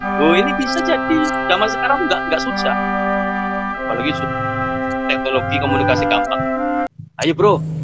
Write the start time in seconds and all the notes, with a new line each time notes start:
0.00 G3 B3 G4 D5
0.62 C3 C4 E5
2.48 G3 B3 D5
3.73 C4 E5
5.32 F5
5.61 B3 D4 G5
5.96 F5
6.26 C4 E5
6.55 D4 F5